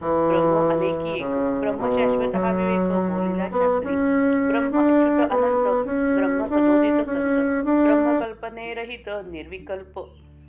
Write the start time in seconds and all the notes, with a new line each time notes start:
0.00 E3
1.18 C#3
1.78 B2
2.32 F#3
3.51 B3
3.83 C#4
4.71 D4
5.29 B3
5.84 C#4
6.49 D4
7.05 C#4
7.64 D4